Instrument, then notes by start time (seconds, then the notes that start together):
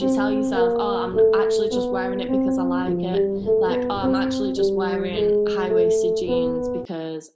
tuba
0.00 C4
0.53 A#3
1.14 A3
1.70 B3
2.28 C4
2.87 F3
3.12 G3
3.45 A3
3.67 B3
4.02 C4
4.56 G3
5.14 G#3
5.68 A3
6.27 B3